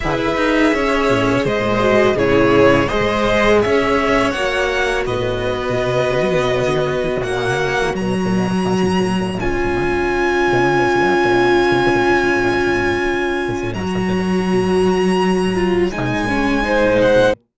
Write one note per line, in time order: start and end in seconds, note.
0.00 0.36 E4
0.00 1.79 G#4
0.00 0.74 B4
0.00 1.44 E5
0.36 0.72 D#4
0.73 1.45 C#4
0.73 1.44 C#5
1.44 2.14 G#3
1.44 2.15 C5
1.44 2.18 D#5
1.79 2.15 F#4
2.14 2.87 C#3
2.14 2.87 E4
2.14 2.87 G#4
2.14 2.88 C#5
2.87 3.64 G#3
2.87 4.32 G#4
2.87 3.59 C5
2.87 3.61 D#5
3.61 4.33 C#4
3.61 5.05 C#5
3.61 4.31 E5
4.31 5.05 A#3
4.31 9.40 F#4
4.31 5.03 F#5
5.05 7.22 B3
5.05 7.23 B4
5.05 7.22 D#5
7.22 7.94 A#3
7.22 16.63 C#5
7.22 7.95 F#5
7.94 9.38 F#3
7.94 9.39 A#5
9.39 13.74 C#4
9.39 13.73 F4
9.39 13.73 G#5
13.74 15.91 F#3
13.74 15.55 F#4
13.74 15.91 A#5
15.55 15.91 F4
15.91 17.34 G#3
15.91 16.27 D#4
15.91 16.99 G#5
16.28 16.62 C#4
16.62 17.34 D#4
16.62 17.34 C5
17.01 17.34 F#5